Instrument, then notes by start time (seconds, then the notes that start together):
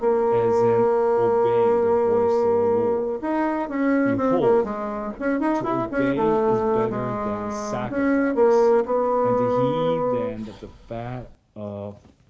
bassoon
0.00 A#3
3.21 D#4
3.69 C#4
4.16 C4
4.40 A#3
4.63 G#3
5.19 C#4
5.40 D#4
5.63 E4
5.91 C#4
6.15 A3
6.89 G#3
7.89 C#4
8.35 A#3
8.85 B3